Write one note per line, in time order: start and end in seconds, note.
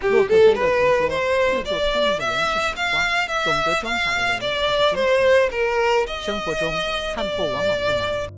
0.01 0.29 G4
0.29 0.54 A4
0.54 1.09 B4
1.09 1.64 C5
1.65 2.19 D5
2.19 2.74 E5
2.75 3.28 F5
3.28 3.83 E5
3.85 4.40 F5
4.40 4.94 D5
4.94 5.49 C5
5.51 6.06 A#4
6.07 7.17 D#5
7.17 8.27 D5